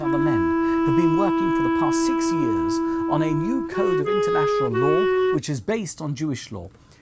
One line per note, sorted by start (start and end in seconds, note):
0.00 3.71 E4
3.71 4.03 F#4
4.03 4.70 G#4
4.71 5.38 F#4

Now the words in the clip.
other men have been working for the past six years on a new code of international law which is based on Jewish law.